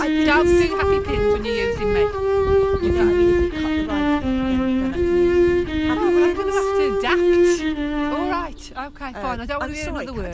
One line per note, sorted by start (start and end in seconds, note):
0.00 0.33 D#4
0.33 0.68 F4
0.69 1.04 G4
1.06 1.41 G#4
1.44 1.77 A#4
1.77 2.12 G#4
2.13 2.79 G4
2.79 3.50 F4
3.52 3.87 D#4
3.90 4.21 D4
4.21 4.92 C4
4.94 5.65 F4
5.67 5.99 D#4
5.99 6.35 F4
6.35 7.06 G4
7.07 7.58 F4
7.58 7.75 D#4
7.75 8.45 D4